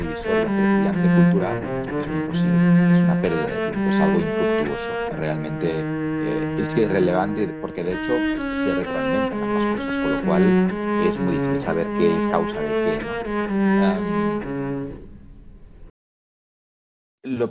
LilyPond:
\new Staff \with { instrumentName = "cello" } { \time 4/4 \tempo 4 = 129 ais8 a8 g4 f4 ais,8 c8 | d8 dis8 f2 ais8 a8 | g4 a4 ais4 dis4~ | dis1~ |
dis4 dis'4 cis'4 c'4 | gis4 cis'4 fis4 gis4 | cis4 gis2 a4 | ais8 gis8 g4 gis4 cis4 | }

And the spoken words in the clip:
divisoria entre crianza y cultura es un imposible, es una pérdida de tiempo, es algo infructuoso, realmente eh, es irrelevante porque de hecho se retroalimentan ambas cosas, con lo cual es muy difícil saber qué es causa de qué, ¿no? Em, lo